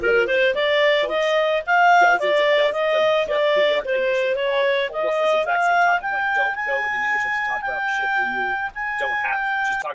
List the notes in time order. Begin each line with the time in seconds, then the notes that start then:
0.01 A#4
0.27 C5
0.54 D5
1.08 D#5
1.66 F5
2.19 D5
2.72 D#5
3.27 D5
3.84 C5
4.35 C#5
4.92 D#5
5.45 F5
6.01 G5
6.55 G#5
7.61 G5
8.74 G#5
9.29 G5